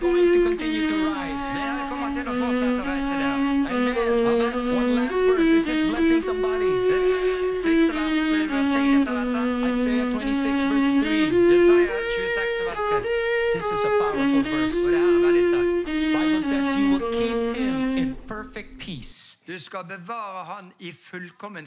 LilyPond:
\new Staff \with { instrumentName = "viola" } { \time 4/4 \tempo 4 = 106 f'4 dis'4 cis'2 | b4 cis'4. b8 ais4 | b4 fis'8 e'8 dis'8 e'8 fis'4~ | fis'4. e'8 dis'4 cis'4 |
b2 cis'4. dis'8 | f'4 ais'4. gis'8 ais'4 | gis'4 cis'8 dis'8 f'2 | dis'4 cis'4 ais4 c'4 | }